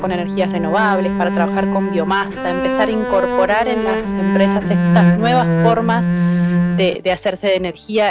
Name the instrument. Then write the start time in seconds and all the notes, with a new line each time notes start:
cello
0.00 G3
2.35 C4
2.90 B3
3.48 A3
4.03 G3
4.63 F3
5.19 E3
5.77 F3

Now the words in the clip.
con energías renovables, para trabajar con biomasa, empezar a incorporar en las empresas estas nuevas formas de, hacerse de energía.